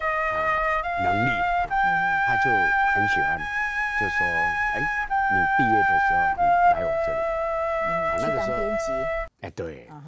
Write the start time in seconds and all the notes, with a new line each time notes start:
0.00 D#5
0.82 F5
1.69 G5
3.36 G#5
5.09 G5
6.36 F5
6.74 E5